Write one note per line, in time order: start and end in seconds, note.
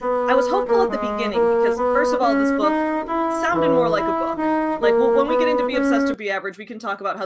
0.00 0.66 B3
0.67 0.88 A#3
0.88 1.32 G#3
1.33 1.76 A#3
1.76 2.20 B3
2.20 2.61 C#4
2.61 3.05 D#4
3.07 3.51 E4
3.53 3.96 E3
3.96 4.36 E4
4.36 4.80 D#4
4.80 5.24 A#3
5.26 5.69 B3
5.71 6.14 C#4